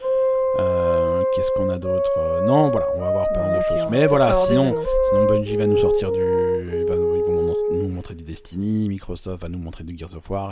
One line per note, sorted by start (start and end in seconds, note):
0.00 1.81 C5
1.81 2.99 C#5
2.99 3.90 D#5
3.91 4.67 C#5
4.68 4.83 A#4
4.83 5.44 C5
5.46 6.03 G#4
6.03 6.64 A#4
6.69 7.90 G#4